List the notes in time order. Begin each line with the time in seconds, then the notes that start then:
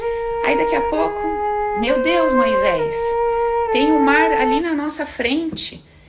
0.00 A#4
0.93 G#4
1.86 C5
2.78 A#4
3.68 A4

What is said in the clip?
Aí daqui a pouco, meu Deus, Moisés, tem um mar ali na nossa frente.